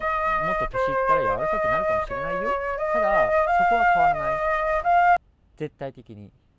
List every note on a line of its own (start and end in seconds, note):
0.00 0.69 D#5
0.73 1.37 C5
1.37 2.06 D#5
2.08 2.77 C#5
2.78 3.47 D#5
3.47 4.13 F5
4.13 4.82 D#5
4.83 5.17 F5